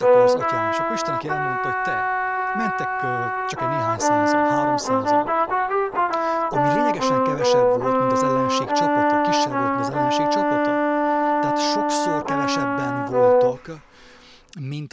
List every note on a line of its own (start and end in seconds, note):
0.01 0.40 B3
0.40 1.24 E4
1.28 3.56 F#4
3.56 3.99 E4
3.99 4.84 D4
4.85 5.04 C4
5.04 5.25 D4
5.27 5.48 E4
5.49 5.69 F#4
5.69 5.90 G4
5.96 6.10 F4
6.10 6.52 E4
6.54 6.96 D4
6.99 7.37 C4
7.37 7.80 B3
7.82 8.67 C4
8.67 9.50 D4
9.50 9.92 C#4
9.93 12.25 D4
12.27 13.11 C#4
13.11 13.53 B3